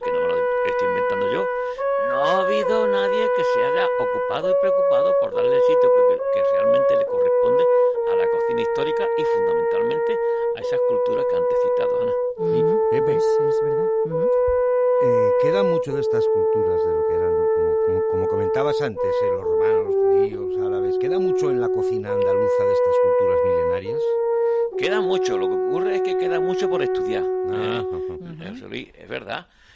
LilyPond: \new Staff \with { instrumentName = "horn" } { \time 4/4 \tempo 4 = 68 b'2 cis''4 b'4~ | b'4 cis''4 b'4 cis''4 | b'4 ais'2. | b'2 a'2 |
b'2 a'2~ | a'4. b'8 a'8 g'8 fis'4~ | fis'4 b'2 ais'4 | fis'1 | }